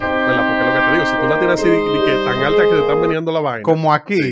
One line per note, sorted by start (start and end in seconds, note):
0.00 1.17 C4
0.00 2.35 D#4
0.00 1.56 G4
0.00 1.57 C5
1.17 1.56 A#3
1.57 1.97 G#3
1.57 3.13 C5
1.57 3.13 D#5
1.97 2.36 G3
2.36 2.77 G#3
2.36 3.13 G#4
2.77 3.13 A#3